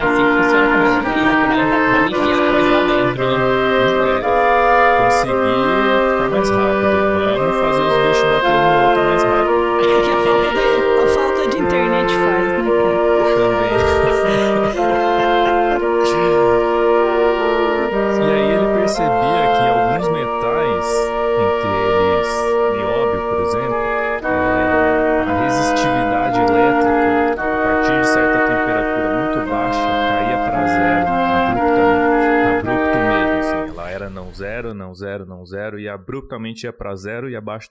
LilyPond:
<<
  \new Staff \with { instrumentName = "flute" } { \time 4/4 \tempo 4 = 57 ais'4. c''8 d''4 dis''4 | f''4 dis''4 d''4 dis''4 | f''8 dis''8 d''4 c''2 | d''4 dis''4 f''4 d''4~ |
d''4 dis''4 f''4 d''4~ | d''2. dis''4 | f''2 dis''2 | f''2. dis''4 | }
  \new Staff \with { instrumentName = "oboe" } { \time 4/4 f'4 g'8 a'8 b'4 c''4 | d''4 c''4 b'4 c''4~ | c''4 ais'2 a'4 | ais'2 c''4 ais'4~ |
ais'2 c''4 ais'4~ | ais'2~ ais'8 gis'8 fis'4 | b'4 ais'8 gis'8 fis'2 | c''4 gis'8 c''8 ais'8 gis'8 g'4 | }
  \new Staff \with { instrumentName = "clarinet" } { \time 4/4 d'4 dis'4 f'4 g'4 | gis'4 g'2. | f'2 g'4 f'4~ | f'4 g'4 f'2~ |
f'4 g'4 f'2~ | f'2. dis'4~ | dis'4 d'4 dis'2~ | dis'4 d'8 c'8 d'4 dis'4 | }
  \new Staff \with { instrumentName = "bassoon" } { \time 4/4 ais4 dis'4 d'4 c'4 | b4 c'4 g4 c'8 ais8 | a4 ais4 dis4 f4 | ais4 a8 g8 a4 ais4~ |
ais8 a8 g4 a4 ais4~ | ais2. b8 ais8 | gis4 ais4 dis2 | gis4 f4 ais4 dis4 | }
>>